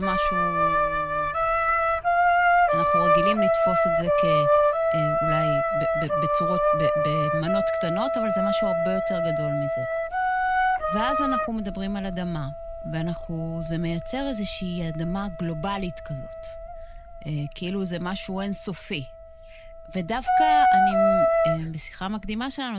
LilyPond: \new Staff \with { instrumentName = "flute" } { \time 4/4 \tempo 4 = 89 d''2 e''4 f''4 | d''4 e''4 d''4 e''4~ | e''4 d''2 e''4~ | e''2. fis''4 |
dis''4 e''2.~ | e''1~ | e''1~ | e''2 fis''4 e''4 | }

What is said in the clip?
משהו... אנחנו רגילים לתפוס את זה כאולי אה, בצורות, במנות קטנות, אבל זה משהו הרבה יותר גדול מזה. ואז אנחנו מדברים על אדמה, ואנחנו, זה מייצר איזושהי אדמה גלובלית כזאת. אה, כאילו זה משהו אינסופי. ודווקא אני, בשיחה מקדימה שלנו,